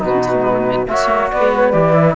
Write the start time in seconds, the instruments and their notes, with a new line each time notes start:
0.00 cello B2, trombone D#4, saxophone F#4, flute B4
0.87 cello A#3, trombone F#4, saxophone C#5, flute E5
1.30 cello B3, saxophone B4, flute D5
1.55 flute C#5
1.71 cello E3, trombone G4, flute D5
1.93 trombone E4